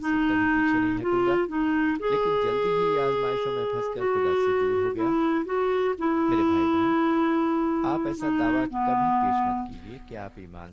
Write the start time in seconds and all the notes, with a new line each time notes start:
0.00 D#4
1.00 F4
1.48 D#4
1.99 G#4
3.97 F#4
4.95 E4
5.45 F#4
5.98 E4
8.17 D#4
8.70 B3